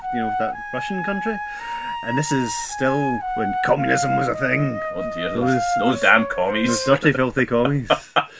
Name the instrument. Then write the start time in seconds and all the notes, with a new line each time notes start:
flute
0.00 F#5
0.52 G#5
1.58 A#5
2.69 G#5
3.20 F#5
3.76 F5
4.30 D#5
5.39 F5
5.92 C#5
6.46 C5